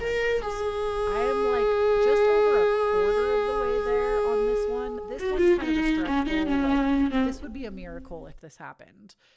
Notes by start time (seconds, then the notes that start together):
0.00 A#4
0.41 G#4
5.19 F#4
5.37 F4
5.61 D#4
6.06 C#4
6.26 D#4
6.46 C#4
7.10 C4